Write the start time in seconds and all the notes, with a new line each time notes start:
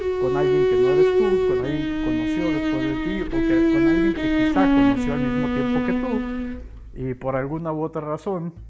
0.00 F#4
1.63 D#4
3.32 E4
4.16 D#4
4.54 C#4
4.95 B3